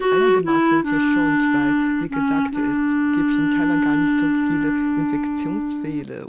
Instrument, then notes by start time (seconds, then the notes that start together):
clarinet
0.00 F#4
0.42 E4
0.83 D4
2.08 C#4
2.52 D4